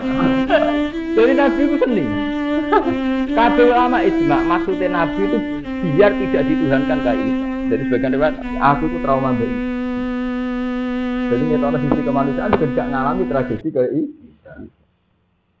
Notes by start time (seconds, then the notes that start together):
0.00 C4
0.47 D4
0.92 E4
1.88 D4
2.82 C4
3.27 D4
3.74 E4
4.69 D4
5.62 C4
8.42 B3